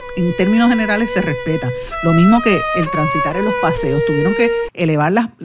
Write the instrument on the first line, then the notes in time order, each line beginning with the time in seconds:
viola
0.00 B4
1.90 E5
2.37 D#5
2.85 C#5
3.31 B4
3.76 A#4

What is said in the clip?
en términos generales se respeta. Lo mismo que el transitar en los paseos. Tuvieron que elevar las,